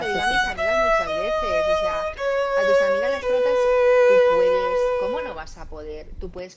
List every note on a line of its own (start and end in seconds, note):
0.00 0.54 F#5
0.57 1.06 E5
1.06 2.13 D#5
2.17 3.22 C#5
3.22 5.36 B4